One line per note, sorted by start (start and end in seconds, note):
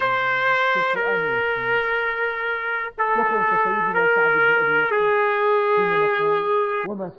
0.00 0.95 C5
0.95 2.92 A#4
2.98 3.93 A4
3.93 4.91 A#4
4.91 6.86 G#4